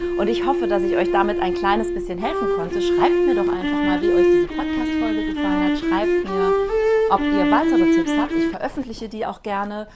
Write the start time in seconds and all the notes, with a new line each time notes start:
0.00 F4
2.20 G4
2.70 F4
3.61 D4
4.01 F4
4.49 D#4
5.35 D4
5.81 E4
6.01 F4
6.27 G4
6.68 A4
7.17 D4
7.62 E4
8.05 D4
8.30 E4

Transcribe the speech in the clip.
Und ich hoffe, dass ich euch damit ein kleines bisschen helfen konnte. Schreibt mir doch einfach mal, wie euch diese Podcast-Folge gefallen hat. Schreibt mir, ob ihr weitere Tipps habt. Ich veröffentliche die auch gerne.